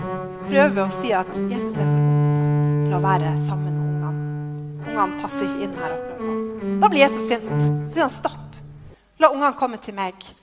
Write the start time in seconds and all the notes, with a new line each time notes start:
0.00 F#3
0.45 G3
0.85 F#3
1.32 G3
1.54 A3
1.74 D3
4.85 D4
5.29 C#4
5.75 B3
6.18 A3
6.58 G3
7.03 A3
7.49 D3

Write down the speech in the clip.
prøver å si at Jesus er for opptatt til å være sammen med ungene. Ungene passer ikke inn her akkurat nå. Da blir Jesus sint. Så sier han stopp. La ungene komme til meg.